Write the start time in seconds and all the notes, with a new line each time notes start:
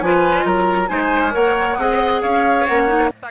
0.00 F3 F4 B4 G#5
0.44 F#3 A#4 A#5
0.87 G#3 D#4 C5 G#5
1.31 A#3 A#4 C#5 F#5
1.77 C4 G#4 D#5
2.21 C#4 C#5 F5
2.66 A#3 C#4 F#5
2.87 D#4